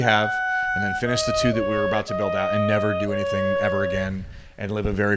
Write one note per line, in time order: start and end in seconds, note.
0.00 1.02 F#5
1.03 1.52 D#5
1.52 2.03 C#5
2.08 3.08 D#5
3.08 4.10 C#5